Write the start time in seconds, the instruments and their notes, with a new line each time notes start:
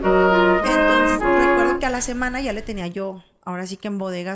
0.00 bassoon F#3, clarinet F#4, oboe A#4, flute D#5
0.30 clarinet F4
0.60 bassoon G#3, clarinet D#4, oboe C5
1.19 bassoon C#3, clarinet F4, oboe G#4, flute C#5